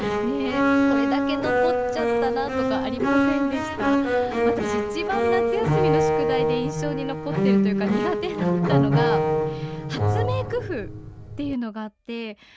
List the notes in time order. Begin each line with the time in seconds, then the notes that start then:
0.00 G#3
0.50 C#4
1.44 B3
1.96 A#3
2.47 C4
3.03 C#4
3.52 D#4
3.80 C#4
4.04 B3
4.32 A#3
4.59 G#3
5.12 A#3
5.66 D#3
7.35 G3
7.89 G#3
8.39 F3
8.68 C#3
8.93 D#3
9.98 G#2